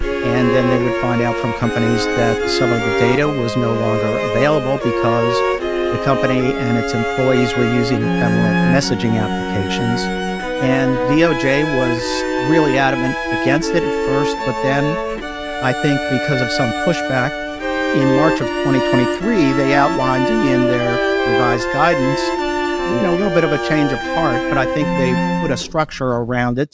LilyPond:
<<
  \new Staff \with { instrumentName = "violin" } { \time 4/4 \tempo 4 = 75 cis''2 fis''4 f''4 | dis''2 cis''4 dis''4 | f''2 gis''4 fis''4~ | fis''2 gis''4 a''4 |
gis''4 a''2 fis''4~ | fis''2 g''8 a''8 ais''4 | a''2 g''4 a''4~ | a''4 g''2 a''4 | }
  \new Staff \with { instrumentName = "violin" } { \time 4/4 gis'4 ais'4 gis'4. ais'8 | c''2 ais'4 gis'4~ | gis'2. ais'4~ | ais'4 b'2.~ |
b'4 a'4 cis''4 d''4~ | d''2 c''4 d''4 | e''4 d''4. c''4. | d''2 c''2 | }
  \new Staff \with { instrumentName = "viola" } { \time 4/4 f'2 dis'4 f'8 g'8 | gis'2 f'8 fis'8 f'8 dis'8 | cis'1~ | cis'4 dis'4 e'4 fis'4 |
e'2 a'2~ | a'2 g'4 f'4 | e'4 f'4 g'4 f'4~ | f'2 e'4 c'4 | }
  \new Staff \with { instrumentName = "cello" } { \time 4/4 cis'8 c'8 ais4 c'4 cis'4 | gis2 ais4 c'4 | cis'2 f4 fis4~ | fis4 b4 e'4 dis'4 |
e'4 cis'4 a4 d'4~ | d'2 dis'4 d'4 | cis'4 d'4 e'4 f'8 e'8 | d'8 c'8 ais4 c'4 f4 | }
>>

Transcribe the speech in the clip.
and then they would find out from companies that some of the data was no longer available because the company and its employees were using ephemeral messaging applications. And DOJ was really adamant against it at first but then I think because of some pushback in March of 2023, they outlined in their revised guidance, you know, a little bit of a change of heart, but I think they put a structure around it